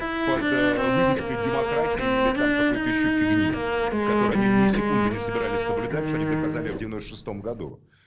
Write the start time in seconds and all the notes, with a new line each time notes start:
0.00 E4
0.40 D4
0.76 C4
1.19 A#3
1.98 C4
2.35 D4
2.74 D#4
3.53 A#3
3.92 G#3
4.34 G3
4.75 G#3
5.11 A#3
5.91 D#3